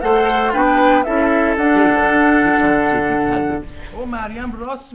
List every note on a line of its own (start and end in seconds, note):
0.00 0.54 A3
0.00 0.52 A4
0.00 0.52 C5
0.00 0.52 F#5
0.52 1.06 B3
0.52 1.04 D4
0.52 1.04 B4
0.52 1.03 G5
1.03 1.56 C#4
1.03 1.57 E4
1.03 3.64 A4
1.03 1.55 E5
1.56 2.58 D4
1.56 3.65 D4
1.56 3.63 F#5
2.58 3.61 D3